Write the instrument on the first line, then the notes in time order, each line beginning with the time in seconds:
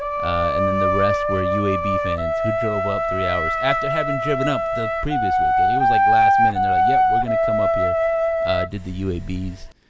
flute
0.00 D5
2.16 E5
5.07 F#5
5.79 G5
6.53 F#5
7.25 E5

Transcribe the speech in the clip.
uh, and then the rest were UAB fans who drove up three hours after having driven up the previous week. It was like last minute. And they're like, "Yep, we're gonna come up here." Uh, did the UABs,